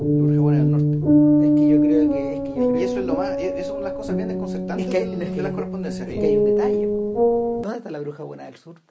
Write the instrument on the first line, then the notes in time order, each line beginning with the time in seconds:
tuba
0.00 D3
1.05 D4
2.06 C#4
2.56 B3
3.08 C#4
4.09 F#3
6.15 G#3
7.15 A#3